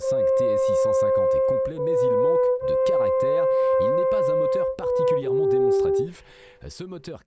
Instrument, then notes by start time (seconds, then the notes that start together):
horn
0.00 C5
1.75 B4
2.60 C5
4.79 B4
5.22 G4